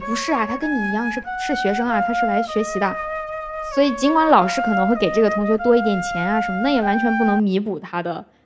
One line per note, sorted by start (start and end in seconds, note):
0.00 0.60 C#5
0.60 1.22 G#5
1.23 1.85 F#5
1.87 2.47 F5
2.47 3.71 D#5
3.71 4.33 C#5
4.35 4.95 F5
4.95 5.57 D#5
5.58 6.81 F5
6.81 7.40 G5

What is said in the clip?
不是啊，他跟你一样是是学生啊，他是来学习的。所以尽管老师可能会给这个同学多一点钱啊什么，那也完全不能弥补他的